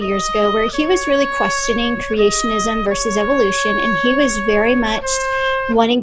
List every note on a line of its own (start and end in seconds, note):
0.00 0.72 D#5
0.72 2.17 C#5
2.17 2.89 D#5
2.89 5.01 C#5
5.01 5.74 C5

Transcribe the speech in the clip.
years ago where he was really questioning creationism versus evolution, and he was very much wanting